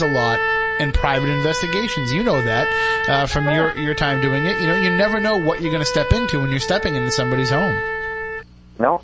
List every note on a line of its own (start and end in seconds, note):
0.00 0.94 A4
0.94 2.31 B4
2.31 3.25 A4
3.29 3.75 G#4
3.75 5.62 A4
5.63 6.57 B4
6.59 8.43 A4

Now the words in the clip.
a lot in private investigations. You know that uh, from your your time doing it. You know, you never know what you're going to step into when you're stepping into somebody's home. No,